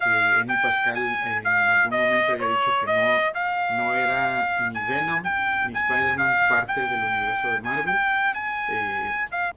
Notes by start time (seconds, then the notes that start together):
0.00 F5
0.47 G5
0.94 G#5
1.44 F5
1.90 D#5
2.39 C#5
2.86 D#5
3.34 F5
4.73 G#5
5.23 G5
5.73 G#5
6.17 F5
6.67 G5
7.63 G#5
7.86 G5
8.34 G#5
9.31 F5